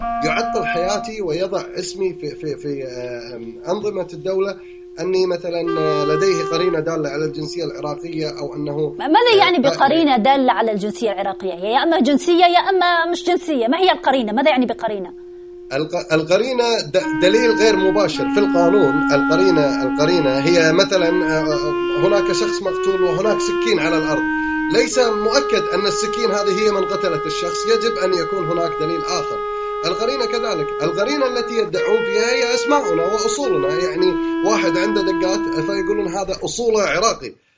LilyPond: \new Staff \with { instrumentName = "clarinet" } { \time 4/4 \tempo 4 = 53 ais4 f'2.~ | f'4 g'4 f'2~ | f'1~ | f'2. dis'4 |
cis'2~ cis'8 dis'8 f'4 | fis'8 f'8 dis'4 gis'2~ | gis'1 | ais'4 gis'8 fis'8 e'2 | }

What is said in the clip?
يعطل حياتي ويضع اسمي في في في أنظمة الدولة. أني مثلا لديه قرينة دالة على الجنسية العراقية أو أنه ماذا يعني آه، بقرينة دالة على الجنسية العراقية؟ يا أما جنسية يا أما مش جنسية، ما هي القرينة؟ ماذا يعني بقرينة؟ القرينة دليل غير مباشر في القانون. القرينة القرينة هي مثلا هناك شخص مقتول وهناك سكين على الأرض. ليس مؤكد أن السكين هذه هي من قتلت الشخص. يجب أن يكون هناك دليل آخر. القرينه كذلك. القرينه التي يدعون فيها هي أسماؤنا وأصولنا. يعني واحد عنده فيقولون هذا اصوله عراقي.